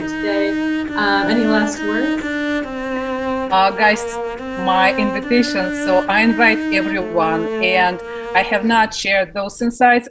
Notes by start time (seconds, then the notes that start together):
0.00 D#4
0.88 D4
1.76 D#4
2.21 D4
2.64 C4
3.51 A#3
4.38 C4
5.23 D4
6.10 D#4
6.98 A3
7.85 A#3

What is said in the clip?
today. Uh, any last words? Uh, guys, my invitation. So I invite everyone, and I have not shared those insights.